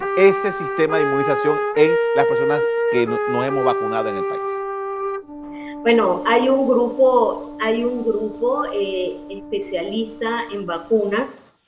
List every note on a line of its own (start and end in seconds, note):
0.00 0.86 G4
0.89 1.75 G#4
1.75 3.05 A#4
3.06 3.48 G#4
3.48 5.21 G4
5.21 11.30 D4